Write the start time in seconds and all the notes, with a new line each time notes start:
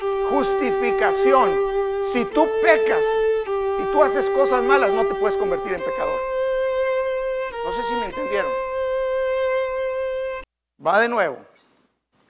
0.00 G4
2.32 A4
3.46 G4
5.78 C5
7.51 A#4
8.11 C5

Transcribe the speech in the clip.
justificación, si tú pecas y tú haces cosas malas, no te puedes convertir en pecador. No sé si me entendieron. Va de nuevo.